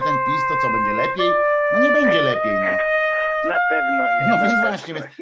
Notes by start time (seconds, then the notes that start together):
0.00 C5
1.18 D5
2.33 D#5
3.54 F5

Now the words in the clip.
ten PiS, to co, będzie lepiej? No nie będzie lepiej, no. Na pewno nie. No więc właśnie, więc-